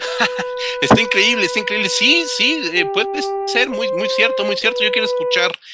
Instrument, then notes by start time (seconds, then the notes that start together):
horn
0.00 B4
2.75 G4
3.69 C5
4.62 B4